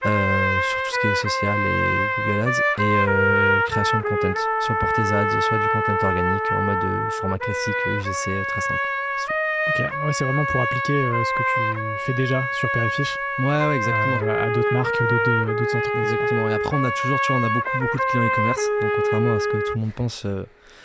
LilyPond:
\new Staff \with { instrumentName = "trumpet" } { \time 4/4 \tempo 4 = 97 c''4. b'8 c''2 | d''8 c''8 ais'4 a'8 gis'8 a'4~ | a'1 | b'4 cis''2 dis''4 |
cis''2 c''4 cis''4~ | cis''2 c''4 gis'4 | ais'4 gis'2 cis''4~ | cis''8 c''16 ais'16 c''4 gis'2 | }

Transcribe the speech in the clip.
sur tout ce qui est social et Google Ads, et création de content, soit pour tes ads, soit du content organique en mode format classique, UGC, très simple, quoi. C'est tout. Ok, ouais, c'est vraiment pour appliquer euh, ce que tu fais déjà sur Perifiche. Ouais, ouais, exactement. Euh, à d'autres marques, d'autres, euh, d'autres entreprises. Exactement. Et après, on a toujours, tu vois, on a beaucoup, beaucoup de clients e-commerce. Donc, contrairement à ce que tout le monde pense,